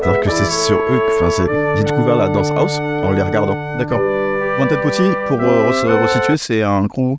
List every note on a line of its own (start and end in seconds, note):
0.00 0.28 G#3
0.00 0.24 B3
0.00 0.26 E5
0.00 0.27 E5
0.26 0.50 E3
0.26 1.50 E4
0.26 0.51 G#4
0.26 0.49 D5
0.49 1.47 A3
0.49 3.91 A4
0.49 1.46 C#5
1.46 3.91 D3
1.46 4.40 D4
1.46 1.83 D5
1.85 3.89 F#5
3.89 5.39 G3
3.89 5.37 B4
3.89 5.35 D5
4.40 5.86 G4
5.38 5.86 C4
5.38 6.34 C5
5.38 5.87 E5
5.86 6.10 B3
5.86 6.34 A4
5.86 6.34 F#5
6.11 6.34 A3